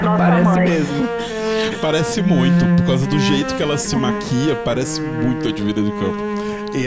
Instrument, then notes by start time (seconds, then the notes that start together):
cello
0.00 F3
0.86 A#3
1.29 A3
1.74 A#3
2.16 F3
3.03 G3
3.40 C4
3.63 A#3
3.86 G#3
4.27 A#3
4.73 D#3
5.58 G#3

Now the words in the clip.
nossa Parece mãe. mesmo. parece muito, por causa do jeito que ela se maquia, parece muito a Divina de Campo. E